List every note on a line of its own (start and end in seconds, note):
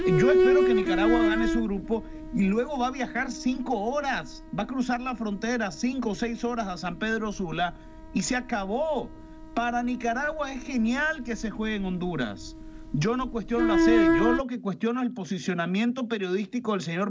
0.00 0.83 F#4
0.85 1.66 E4
1.66 13.54 D#4
13.56 14.40 E4